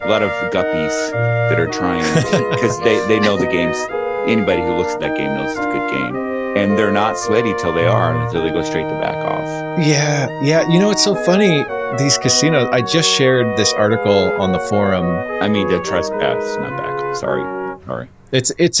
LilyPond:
<<
  \new Staff \with { instrumentName = "trumpet" } { \time 4/4 \tempo 4 = 108 f''4 fis''4 f''4 dis''4~ | dis''4 d''4 dis''4 f''4~ | f''4 g''4 f''4 dis''4~ | dis''4 d''2 g''4~ |
g''2~ g''8 ais''4. | gis''4 fis''8 e''8 dis''4 cis''4 | dis''4 f''4 fis''8 f''8 dis''4 | cis''4 b'2 ais'4 | }
  \new Staff \with { instrumentName = "horn" } { \time 4/4 d''4 dis''4 d''4 ais'4 | b'4 ais'8 gis'8 fis'4 b'4 | ais'2. c''4~ | c''4 ais'2.~ |
ais'2. dis''4~ | dis''4 cis''4 b'4 ais'4 | b'2 cis''4. b'8~ | b'8 ais'4. gis'4 fis'4 | }
  \new Staff \with { instrumentName = "trombone" } { \time 4/4 ais'2. fis'4 | f'2 dis'4 gis'4 | d'4 dis'4 f'4 g'4 | f'2. dis'4~ |
dis'2. fis'4 | gis'4 fis'2.~ | fis'4 gis'4 fis'4. gis'8~ | gis'8 dis'4. f'4 cis'4 | }
  \new Staff \with { instrumentName = "tuba" } { \time 4/4 ais4 dis'4 ais,4 dis'4 | gis4 ais4 b4 ais8 gis8 | ais4 dis'4 d'4 c'4 | a4 ais4 ais,4 dis4~ |
dis2. dis'4 | b4 ais4 b4 fis4 | b8 ais8 gis4 ais4 b4 | f8 g8 gis4 cis4 fis4 | }
>>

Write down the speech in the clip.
lot of guppies that are trying because they they know the games. Anybody who looks at that game knows it's a good game, and they're not sweaty till they are until they go straight to back off. Yeah, yeah. You know, it's so funny. These casinos. I just shared this article on the forum. I mean, to trespass, not back off. Sorry, sorry. It's it's